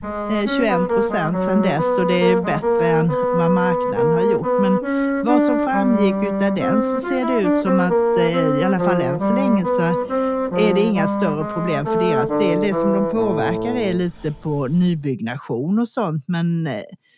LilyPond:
\new Staff \with { instrumentName = "bassoon" } { \time 4/4 \tempo 4 = 137 gis4 cis'8 b8 ais8 gis8 fis4 | b4 ais8 gis8 ais4 b4~ | b4 ais4 b4 cis'4 | d'4 g2 c'4 |
f'8 e'8 d'8 c'8 ais4 c'4 | f4 g4 b4 c'4 | f4 g4 gis4 a4 | d4 e4 a,2 | }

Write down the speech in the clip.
Eh, 21 procent sedan dess och det är bättre än vad marknaden har gjort. Men vad som framgick av den så ser det ut som att eh, i alla fall än så länge så är det inga större problem för deras del. Det som de påverkar är lite på nybyggnation och sånt men eh,